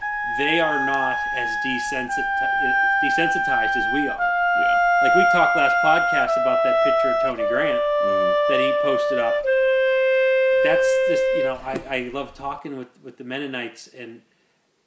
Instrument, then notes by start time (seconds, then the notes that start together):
clarinet
0.00 G#5
2.08 G5
4.17 F5
6.26 E5
7.37 D5
9.44 C5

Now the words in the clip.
they are not as desensitized, desensitized as we are. Yeah. Like we talked last podcast about that picture of Tony Grant Mm-hmm. that he posted up. That's just you know I, I love talking with with the Mennonites and